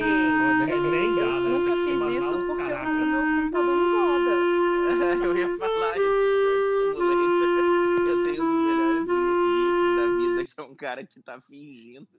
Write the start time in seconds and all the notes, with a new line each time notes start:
0.00 D#4
0.68 F4
2.81 D#4
3.51 F4
5.58 A4
5.94 G4
6.96 F4
8.36 E4
9.05 F4